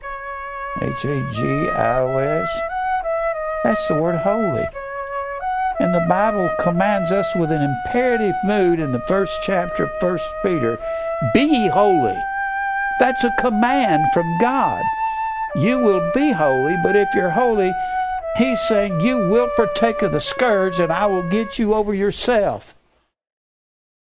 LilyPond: \new Staff \with { instrumentName = "flute" } { \time 4/4 \tempo 4 = 89 cis''2 dis''4 e''4 | fis''8 e''8 dis''4 e''4 cis''4 | fis''8 e''8 dis''4 e''4 fis''4~ | fis''4 dis''2. |
e''4 fis''4 g''2 | fis''8 g''8 a''2 d''4 | g''2 fis''4 e''4 | d''2 cis''2 | }